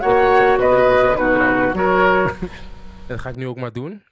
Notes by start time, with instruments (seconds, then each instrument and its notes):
0.00 bassoon A#3, clarinet F#4, oboe C#5, flute F#5
0.58 bassoon B3, oboe B4, flute D#5
1.14 bassoon B2, clarinet D#4, oboe F#4, flute B4
1.73 bassoon F#3, clarinet F#4, oboe A#4, flute C#5